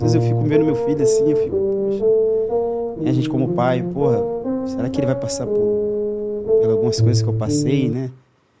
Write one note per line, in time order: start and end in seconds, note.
0.00 0.49 A#2
0.51 0.98 A#3
0.98 1.47 A3
1.51 1.99 G3
1.99 2.49 A3
2.49 2.96 A#3
2.96 3.46 D#3
3.46 3.95 F3
4.00 4.44 A#3
4.44 4.93 C4
4.94 5.44 C#4
5.45 6.44 G#3
6.46 6.96 A3
6.97 7.44 A2
7.44 7.93 D3